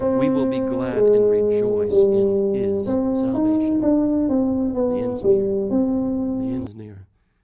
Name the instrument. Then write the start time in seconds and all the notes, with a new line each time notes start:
tuba
0.00 C4
0.94 G#3
1.90 G3
2.86 C4
3.33 D#4
3.82 D4
4.29 C4
4.74 B3
5.23 G3
5.70 C4